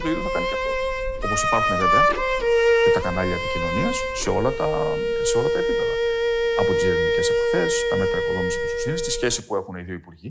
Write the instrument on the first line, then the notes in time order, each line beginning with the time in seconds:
viola
0.00 C5
1.21 D#5
1.81 D5
2.16 C5
2.41 A#4
3.01 C5
4.23 A#4